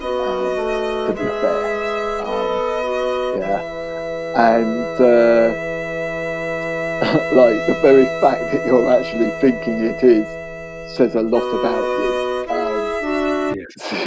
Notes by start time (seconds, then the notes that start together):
0.00 B3 F#4 B4 D#5
0.56 A3
1.13 G#3 G#4 E5
2.24 B3 A4 D#5
2.83 F#4
3.37 E3 G#4 E5
11.31 B3 F#4 D#5
12.45 E4 G#4 E5
13.01 D4 F#4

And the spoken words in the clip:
um, to be No. fair. Um, yeah, and uh, like the very fact that you're actually thinking it is says a lot about you. Um, Yes.